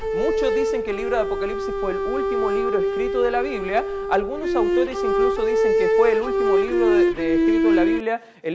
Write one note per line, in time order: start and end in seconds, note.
0.00 0.87 A4
0.87 4.42 G4
4.42 4.86 F4
4.92 5.36 G4
5.36 6.23 A4
6.23 6.68 G4
6.69 7.14 F4
7.16 8.00 E4